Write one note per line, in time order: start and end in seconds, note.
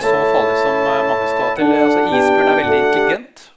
0.00 1.58 A3
0.00 1.58 E4
0.00 1.58 C#5
0.00 1.56 A5
1.56 2.10 D4
1.56 3.16 D4
1.56 2.09 A4
1.56 2.09 F#5
2.09 2.63 B3
2.09 2.62 G4
2.09 2.62 G5
2.62 3.16 A3
2.62 2.93 F#4
2.62 3.14 F#5
2.93 3.16 G4